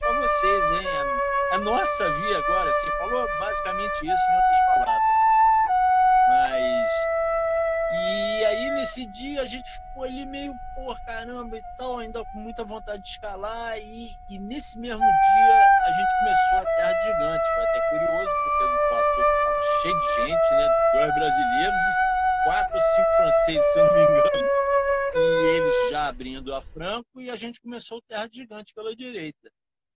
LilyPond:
\new Staff \with { instrumentName = "flute" } { \time 4/4 \tempo 4 = 74 d''4 cis''4 d''2~ | d''4 fis''4 a''4 fis''4 | e''2. fis''4~ | fis''1~ |
fis''2~ fis''8 g''4 fis''8~ | fis''8 e''2 d''4.~ | d''4 e''4 fis''2 | e''4 d''4 cis''4 b'4 | }